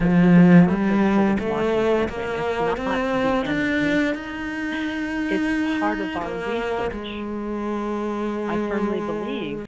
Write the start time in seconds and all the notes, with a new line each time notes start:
0.00 F3
0.68 G3
1.39 A3
2.08 A#3
2.76 C4
3.45 D4
4.14 D#4
6.21 A#3
6.91 G#3